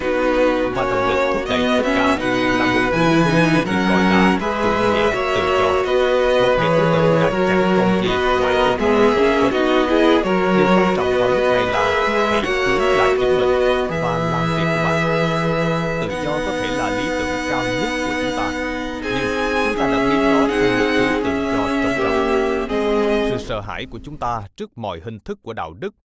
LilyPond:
<<
  \new Staff \with { instrumentName = "violin" } { \time 4/4 \tempo 4 = 82 b'4 cis''4 dis''8 e''8 fis''4 | gis''4 fis''4 e''2 | dis''4 cis''2 dis''4 | e''4 dis''4 cis''4 dis''4 |
e''4 fis''8 e''8 dis''4 e''4~ | e''2 fis''2~ | fis''2 gis''4 e''4 | fis''4 e''2 dis''4 | }
  \new Staff \with { instrumentName = "violin" } { \time 4/4 fis'2. b'4~ | b'4 ais'4 b'4 cis''4 | b'2 ais'4 b'8 ais'8 | gis'4 fis'8 gis'8 ais'4 b'4~ |
b'4 cis''4 b'2~ | b'1~ | b'2 gis'2~ | gis'2 g'4 gis'4 | }
  \new Staff \with { instrumentName = "viola" } { \time 4/4 dis'4 cis'4 b8 cis'8 dis'4 | e'8 dis'8 cis'4 gis'4 fis'4~ | fis'4 gis'4 fis'2 | b8 cis'8 dis'8 e'8 fis'2 |
gis'4 fis'2 gis'4~ | gis'2 dis'2~ | dis'2. cis'4 | dis'4 cis'4 ais4 c'4 | }
  \new Staff \with { instrumentName = "cello" } { \time 4/4 b4 ais4 b4 b,4 | e4 fis4 gis4 ais4 | b4 e4 fis4 b4 | gis8 ais8 b4 fis4 b4 |
ais8 gis8 ais4 b4 e4~ | e2 b2~ | b2 c'4 cis'4 | c'4 cis'2 gis4 | }
>>